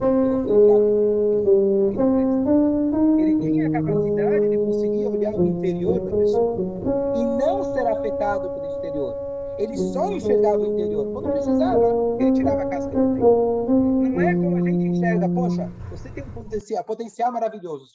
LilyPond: \new Staff \with { instrumentName = "tuba" } { \time 4/4 \tempo 4 = 123 c'4 gis2 g4 | c'4 d'4 dis'4 dis4 | gis2. f4 | fis8 gis8 ais8 fis8 cis'2~ |
cis'1 | fis4 gis2 cis'8 c'8 | ais4 c'8 cis'4 c'8 ais4 | c'4 f2. | }